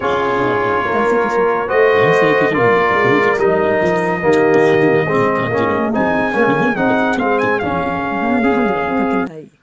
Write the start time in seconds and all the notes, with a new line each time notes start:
0.00 C#4 F4 G#4 C#5
0.84 A#3 A#4
1.67 A3 F#4 C5 D#5
2.52 A#3 F4 A#4 D5
2.93 G#3
3.38 G3 D#4 D#5
3.82 F3
4.21 D#3 A#3 G4
5.06 G#3 C4 G#4
5.48 A#3 C#4
5.92 C4 D#4 G#5
6.32 A#3 C#4
6.75 C4 D#4 F#5
7.18 G#3 C4 F5
7.38 G#5
7.59 C#4 F5
8.43 G#4
8.89 C4